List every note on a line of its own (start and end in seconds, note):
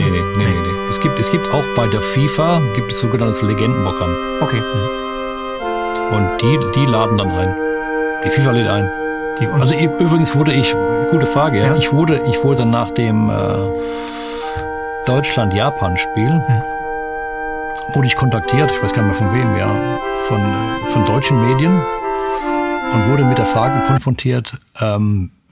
0.00 3.19 G3
0.00 5.61 G4
0.00 3.20 B4
0.00 3.21 D5
3.19 5.59 C4
3.19 6.40 C5
3.19 5.59 D#5
5.59 6.39 A3
5.59 7.20 F4
5.59 6.38 F5
6.38 7.19 A#3
6.38 18.39 A#4
6.38 7.18 D5
7.19 9.59 D#3
7.19 9.60 D#4
7.19 9.59 G5
9.59 14.40 A#3
9.59 14.41 D4
9.59 14.39 F5
14.40 16.79 D#4
14.40 18.40 D#4
14.40 20.80 G5
16.79 18.39 D#3
18.39 19.21 B3
18.39 19.19 G4
18.39 18.80 G4
18.80 19.20 D4
19.20 19.61 C4
19.20 19.60 E4
19.20 22.39 C5
19.60 19.99 D4
19.60 20.00 F4
19.99 20.39 E4
19.99 20.40 G4
20.40 20.80 C4
20.40 20.80 E4
20.80 21.21 D4
20.80 21.20 F4
20.80 21.20 A5
21.20 21.59 E4
21.20 21.60 G4
21.20 21.61 A#5
21.59 21.99 F4
21.59 22.01 A4
21.59 23.20 A5
21.99 22.39 E4
21.99 22.41 G4
22.39 22.80 D4
22.39 22.80 F4
22.39 23.59 F5
22.80 23.19 C4
22.80 23.17 E4
23.17 23.59 B3
23.17 23.57 D4
23.17 23.98 G5
23.59 23.98 C#4
23.59 23.98 E4
23.59 23.98 E5